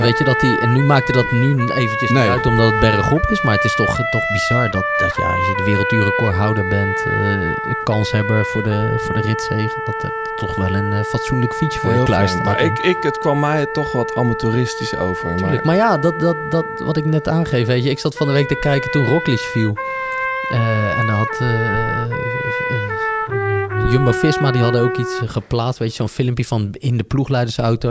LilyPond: \new Staff \with { instrumentName = "trumpet" } { \time 4/4 \tempo 4 = 76 a'4 b'4 cis''4 a'4 | d''4 e''4 d''8 c''8 b'4 | a'2 b'4 a'4~ | a'1~ |
a'1~ | a'2. b'4~ | b'4 c''4 cis''4 a'4 | b'4 a'8 g'8 fis'2 | }